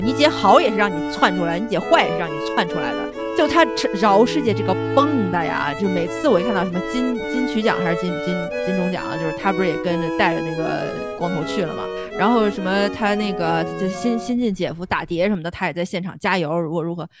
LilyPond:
<<
  \new Staff \with { instrumentName = "violin" } { \time 4/4 \tempo 4 = 134 e''2 fis''2 | e''8 d''8 cis''4 d''4 cis''4 | b'2 a'2 | e''4 fis''8 e''8 d''4 e''4 |
fis''4 e''4 fis''4 gis''4 | a''4 fis''4 gis''2~ | gis''4 fis''8 e''8 dis''4 e''4 | dis''2 cis''2 | }
  \new Staff \with { instrumentName = "horn" } { \time 4/4 a'1 | b'4 a'4. gis'8 a'4~ | a'4 gis'4 e'2 | a'2 b'4 a'4~ |
a'4 cis''4 d''2 | cis''4 b'2. | e''8 dis''8 cis''8 b'8 ais'4 gis'4 | fis'4 gis'2 fis'4 | }
  \new Staff \with { instrumentName = "clarinet" } { \time 4/4 cis'2 d'2 | b4 e'4 d'4 e'4~ | e'4. d'8 cis'2~ | cis'4 d'8 e'8 fis'4 e'4 |
d'4 a'2 b'4 | e'4 fis'4 e'4. fis'8 | gis'4 cis'4 fis'4 b8 cis'8 | dis'8 cis'8 b2 ais4 | }
  \new Staff \with { instrumentName = "tuba" } { \time 4/4 a,4 a4 d'2 | gis4 a4 b4 cis'8 d'8 | e'4 e4 a,2 | a4 d'8 cis'8 b4 cis'4 |
d'4 a4 d'8 cis'8 b4 | cis'4 dis'4 e'4. dis'8 | cis'8 b8 ais8 gis8 fis4 gis8 ais8 | b8 ais8 gis8 fis8 e4 fis4 | }
>>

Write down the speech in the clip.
你姐好也是让你窜出来，你姐坏也是让你窜出来的。就他饶世界这个蹦的呀，就每次我一看到什么金金曲奖还是金金金钟奖啊，就是他不是也跟着带着那个光头去了嘛？然后什么他那个就新新晋姐夫打碟什么的，他也在现场加油，如何如何？